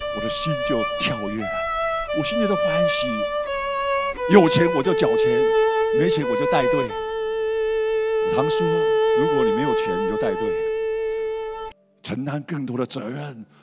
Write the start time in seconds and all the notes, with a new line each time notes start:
0.00 D5
1.40 E5
2.08 D5
3.45 C#5
4.16 B4
4.83 A4
6.21 B4
6.88 A4